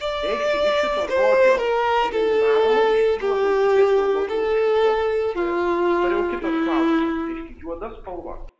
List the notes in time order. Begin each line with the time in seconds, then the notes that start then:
0.00 D5
1.09 C5
1.58 A#4
2.12 A4
3.20 G4
4.29 A4
5.35 F4
6.41 E4